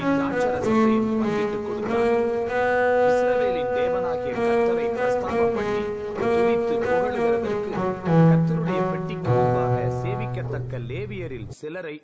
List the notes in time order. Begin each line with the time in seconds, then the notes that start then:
0.00 C#4
0.31 B3
0.64 A3
1.22 G#3
1.88 A#3
2.48 B3
4.34 A#3
4.95 B3
5.29 A#3
5.55 G#3
6.21 A#3
6.84 B3
7.14 A#3
7.43 G#3
7.75 F#3
8.06 E3
8.67 F#3
9.26 B2